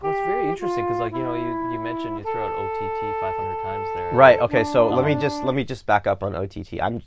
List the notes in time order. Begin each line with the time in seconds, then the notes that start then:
0.01 G4
0.57 F4
1.09 E4
2.23 A4
4.46 D4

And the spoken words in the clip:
what's very interesting because like you know you you mentioned you throw out OTT 500 times there. right okay so let me Um, just let me just back up on ott i'm